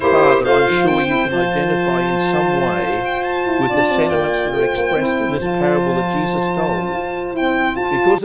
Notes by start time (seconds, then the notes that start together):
0.00 A#3 E4 G4 C5
0.42 A3 F4 C5 F5
0.68 F3
0.86 C4 G5
1.06 E4
1.30 F3 F4 A5
2.82 F4
3.04 G5
3.23 A5
3.46 E4
3.68 D4 D5
3.88 C4
4.09 A#3 G5
4.52 A3 C5
4.75 A#3
4.95 C4 E4
5.39 F3 F4 A5
6.92 F4
7.32 C4 E4 G5
7.75 F4 A5